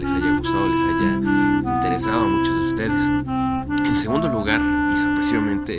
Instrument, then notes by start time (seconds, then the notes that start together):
clarinet
0.01 C#4
0.19 D4
0.42 E4
1.22 D4
1.63 B3
2.00 E4
2.85 D4
3.23 C4
3.66 D4
4.04 A3
4.45 D4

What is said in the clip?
les haya gustado, les haya interesado a muchos de ustedes. En segundo lugar, y sorpresivamente,